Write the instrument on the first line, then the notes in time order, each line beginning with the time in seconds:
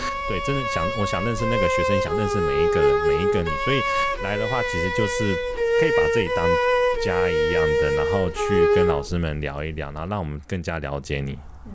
viola
0.00 C#5
1.38 C5
2.06 G#4
3.46 C#5
4.16 B4
5.56 A#4
6.26 B4
6.95 A#4
8.35 G#4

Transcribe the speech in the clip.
对，真的想，我想认识那个学生，想认识每一个人，每一个你，所以来的话，其实就是可以把自己当家一样的，然后去跟老师们聊一聊，然后让我们更加了解你。